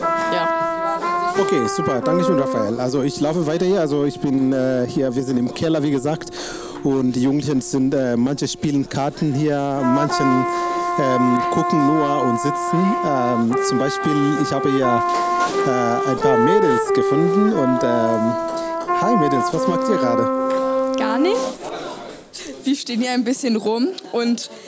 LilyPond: \new Staff \with { instrumentName = "trombone" } { \time 4/4 \tempo 4 = 89 e'4. f'8 g'4 c'4 | f'1~ | f'1~ | f'2~ f'8 e'8 f'4~ |
f'1 | g'2 f'4 g'4 | a'4 g'4 e'2 | f'4 c'2. | }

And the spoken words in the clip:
Ja. Okay, super. Dankeschön, Raphael. Also ich laufe weiter hier. Also ich bin äh, hier, wir sind im Keller, wie gesagt. Und die Jugendlichen sind, äh, manche spielen Karten hier, manche ähm, gucken nur und sitzen. Ähm, zum Beispiel, ich habe hier äh, ein paar Mädels gefunden. Und ähm, hi Mädels, was macht ihr gerade? Gar nichts. Wir stehen hier ein bisschen rum und